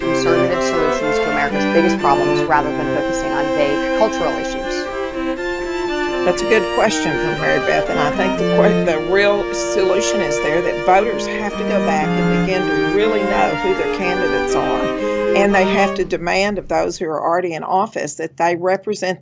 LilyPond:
<<
  \new Staff \with { instrumentName = "violin" } { \time 4/4 \tempo 4 = 120 c''8 d''8 e''4 f''4 g''4 | a''4 g''2.~ | g''2~ g''8. a''4~ a''16~ | a''8. ais''4 g''2 f''16~ |
f''16 dis''8 d''8 dis''8 d''2~ d''16~ | d''2. dis''4 | f''4 g''4 f''2 | g''4 dis''4 c''4 dis''4 | }
  \new Staff \with { instrumentName = "violin" } { \time 4/4 g'4 c''2 b'4 | d''4 c''2.~ | c''2.~ c''8. d''16~ | d''4.~ d''16 ais'4 dis''8 d''8 c''16~ |
c''16 ais'8 a'4 ais'2~ ais'16~ | ais'1 | gis'4 g'4 c''4 ais'8 gis'8 | g'2 gis'4 ais'8 cis''8 | }
  \new Staff \with { instrumentName = "viola" } { \time 4/4 e'8 f'8 g'4 a'4 d'8 e'8 | f'4 e'2.~ | e'4~ e'16 f'8 g'8 e'8 f'4~ f'16~ | f'4.~ f'16 dis'8 f'8 g'4 c'16~ |
c'8. f'2.~ f'16~ | f'2. ais4 | d'4 dis'2 d'4~ | d'4 dis'4. f'8 g'4 | }
  \new Staff \with { instrumentName = "cello" } { \time 4/4 c4 c'8 b8 a4 g4 | d4 c4 c'2~ | c'4~ c'16 d'8 e'8 c'8 f'8 e'8 d'16~ | d'16 c'8 ais4 dis'8 d'8 c'8 ais8 a16~ |
a16 g8 f4 ais2~ ais16~ | ais2 gis4 g4 | f4 dis4 gis4 ais4 | b4 c'4 gis4 g4 | }
>>